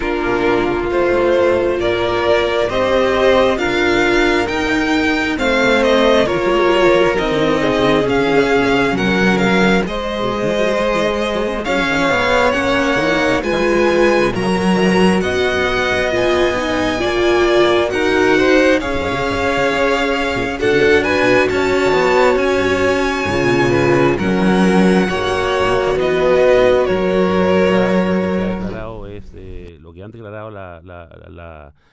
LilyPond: <<
  \new Staff \with { instrumentName = "violin" } { \time 4/4 \tempo 4 = 67 ais'4 c''4 d''4 dis''4 | f''4 g''4 f''8 dis''8 cis''4 | dis''4 f''4 fis''8 f''8 dis''4~ | dis''4 f''4 fis''4 gis''4 |
ais''4 fis''4 gis''2 | fis''4 f''2 fis''8 gis''8 | a''4 gis''2 fis''4~ | fis''4 dis''4 cis''2 | }
  \new Staff \with { instrumentName = "violin" } { \time 4/4 f'2 ais'4 c''4 | ais'2 c''4 ais'4~ | ais'8 gis'4. ais'4 c''4~ | c''4 cis''2 b'4 |
ais'4 dis''2 d''4 | ais'8 c''8 cis''2 a'8 b'8 | cis''2~ cis''8 b'8 ais'4 | cis''4 b'4 ais'2 | }
  \new Staff \with { instrumentName = "viola" } { \time 4/4 d'4 f'2 g'4 | f'4 dis'4 c'4 f'4 | dis'4 cis'2 gis'4~ | gis'2 cis'8 dis'8 f'4 |
fis'2 f'8 dis'8 f'4 | fis'4 gis'2 fis'4~ | fis'2 f'4 cis'4 | fis'1 | }
  \new Staff \with { instrumentName = "cello" } { \time 4/4 ais4 a4 ais4 c'4 | d'4 dis'4 a4 ais4 | c'4 cis'4 fis4 gis4~ | gis4 cis'8 b8 ais4 gis4 |
fis4 b2 ais4 | dis'4 cis'2 d'4 | cis'8 b8 cis'4 cis4 fis4 | ais4 b4 fis2 | }
>>